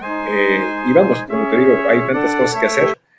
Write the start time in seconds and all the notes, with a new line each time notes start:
0.00 G#3 D#4 C5 G#5
1.26 C#4 G#4 C#5 E5
2.10 D4 A4 D5 F#5
2.52 A3 C#5 E5
2.74 G4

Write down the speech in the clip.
Eh, y vamos, como te digo, hay tantas cosas que hacer